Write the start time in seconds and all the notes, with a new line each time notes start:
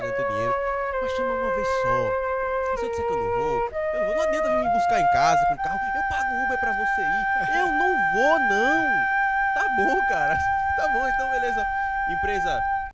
0.00 C#5
0.92 C5
2.76 A#4
3.71 D#5
4.62 F5
5.56 G5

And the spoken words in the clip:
ganhando teu dinheiro. Mas chama uma vez só. Se eu disser que eu não vou, eu não vou. Não adianta vir me buscar em casa com carro. Eu pago Uber pra você ir. Eu não vou, não. Tá bom, cara. Tá bom, então beleza. Empresa